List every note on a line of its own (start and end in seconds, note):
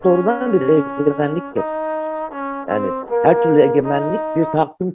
0.02 1.56 C#4
1.56 2.31 D#4
2.31 2.67 C#4
2.67 3.06 C4
3.09 3.83 A#3
3.83 4.60 D#4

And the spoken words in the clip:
doğrudan bir egemenlik yapısıdır. Yani her türlü egemenlik bir tahakküm